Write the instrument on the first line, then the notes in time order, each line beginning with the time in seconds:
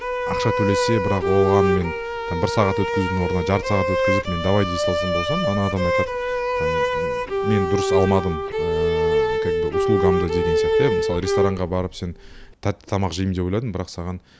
violin
0.00 B4
1.20 G4
1.83 A#4
3.62 C5
4.24 D5
5.76 C5
6.06 B4
7.28 G4
8.52 A4
9.72 G4
10.28 A4
11.23 G4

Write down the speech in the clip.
ақша төлесе бірақ оған мен там бір сағат өткізудің орнына жарты сағат өткізіп мен давай дей салсын болсам ана адам айтады там мен дұрыс алмадым ыыы как бы услугамды деген сияқты иә. Мысалы ресторанға барып сен тәтті тамақ жеймін деп ойладың бірақ саған